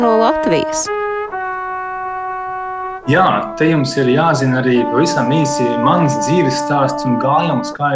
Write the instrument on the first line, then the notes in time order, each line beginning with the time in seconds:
trombone
0.00 D#4
0.85 G#4
1.31 F#4
3.03 E4
4.74 D4